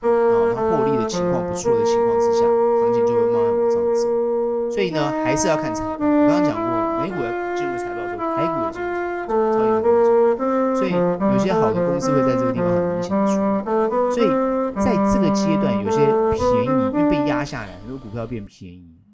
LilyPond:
\new Staff \with { instrumentName = "bassoon" } { \time 4/4 \tempo 4 = 110 ais4 a4 f4 ais4~ | ais1~ | ais4 dis'2 d'4 | e'4 f'2 e'4 |
f'4 a4 ais4 c'4 | f8 g8 a8 f8 c'4 f4 | g4 a8 b8 c'4 g4~ | g4 a4 b8 c'8 d'4 | }